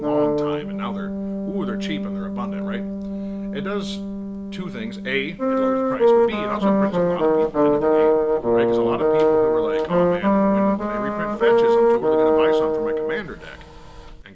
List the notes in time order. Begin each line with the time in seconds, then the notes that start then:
0.00 D3
0.60 G3
5.38 C4
5.98 A#3
6.30 G#3
6.59 G3
6.92 F3
7.18 D#3
7.52 D3
7.79 D#3
8.42 A#2
8.98 D#3
9.88 F3
10.22 G3
10.77 G#3
11.39 A#3
12.00 D#3